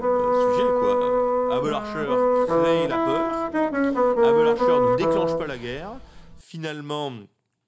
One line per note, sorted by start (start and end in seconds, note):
0.00 1.64 B3
1.64 2.05 G#3
2.05 2.47 B3
2.47 2.89 E3
2.89 3.51 E4
3.53 3.71 D#4
3.71 3.92 C#4
3.94 4.15 B3
4.15 4.56 A#3
4.57 4.98 B3
4.99 5.41 E3